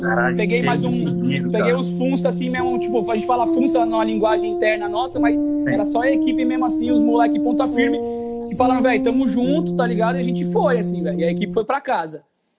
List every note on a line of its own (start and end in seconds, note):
0.00 2.57 F3
2.57 3.42 F4
3.42 4.27 E4
4.27 5.13 F4
5.14 5.98 D4
5.98 6.84 D#4
6.86 7.72 D4
7.72 8.58 A#3
8.58 9.42 C4
9.42 11.57 F3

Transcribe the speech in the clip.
Caraca, peguei mais um. Peguei os funça assim mesmo, tipo, a gente fala funça numa linguagem interna nossa, mas Sim. era só a equipe mesmo assim, os moleque ponta firme que falaram, velho, tamo junto, tá ligado? E a gente foi, assim, velho. E a equipe foi para casa.